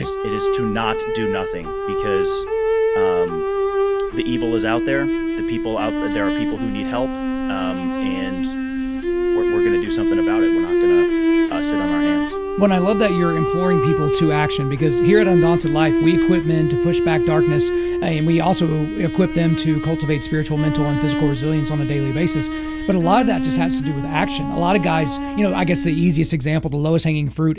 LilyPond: \new Staff \with { instrumentName = "viola" } { \time 4/4 \tempo 4 = 73 g'4 a'4 g'4 a'4 | g'4 e'2 d'4 | c'2. f'4 | e'4 f'8 e'8 d'4 g'4~ |
g'2 f'4 e'4 | f'2 dis'2~ | dis'4 d'4 dis'2 | c'4 cis'2. | }